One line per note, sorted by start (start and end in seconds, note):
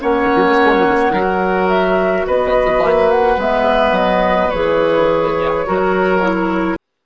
0.00 1.12 A#3
0.00 1.13 C#4
0.00 1.12 C#5
0.00 1.68 F#5
1.12 2.25 F#3
1.12 3.39 F#4
1.12 2.26 A#4
1.68 2.25 E5
2.25 2.82 B3
2.25 5.66 B4
2.25 2.83 D#5
2.83 3.37 A#3
2.83 3.11 E5
3.11 3.39 F#5
3.37 3.91 G#3
3.37 4.52 B3
3.37 3.95 E5
3.91 4.48 F#3
3.91 4.50 D#5
4.50 5.67 E3
4.50 5.66 G#4
4.50 6.76 C#5
5.66 6.76 F#3
5.66 6.21 F#4
5.66 6.76 A#4
6.21 6.76 E4